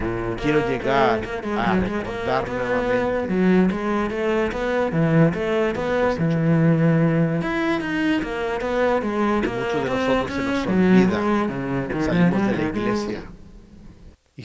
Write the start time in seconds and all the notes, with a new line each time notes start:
0.00 A#2
0.38 A#3
0.82 A3
1.24 A#3
1.43 G#3
1.65 F#3
1.86 G#3
2.05 A#3
2.46 B3
3.28 F#3
3.71 G#3
4.10 A3
4.52 B3
4.91 E3
5.34 A3
5.75 B3
6.18 E3
7.41 E4
7.81 D#4
8.22 A#3
8.60 B3
9.02 G#3
9.45 A#3
9.86 C4
10.28 C#4
10.67 F#3
11.08 G#3
11.49 C#3
11.92 D#3
12.11 F3
12.32 G3
12.55 D#3
12.73 G#3